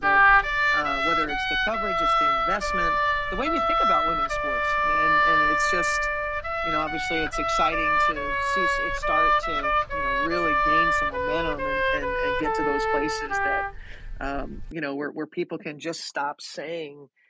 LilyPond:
\new Staff \with { instrumentName = "oboe" } { \time 4/4 \tempo 4 = 140 g'4 d''4 e''4 fis''4 | e''2 d''2 | e''2 d''2~ | d''2. e''4 |
fis''4 e''4 d''4 cis''4~ | cis''4 d''4 e''8 d''8 cis''4 | d''2 b'4 c''4 | b'4 a'2 g'4 | }